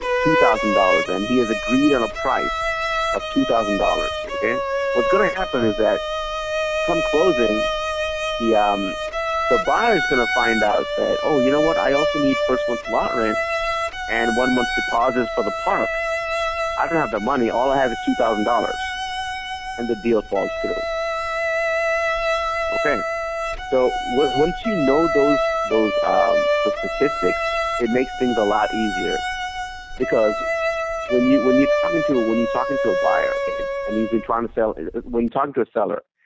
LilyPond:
\new Staff \with { instrumentName = "violin" } { \time 4/4 \tempo 4 = 56 b'8 cis''8 dis''4 e''4 dis''4 | cis''4 dis''2.~ | dis''8 e''8 fis''4 d''2 | e''4 fis''4 e''2 |
fis''2. e''4~ | e''2 fis''4 e''4 | d''4 e''4 fis''2 | e''4 d''4 cis''2 | }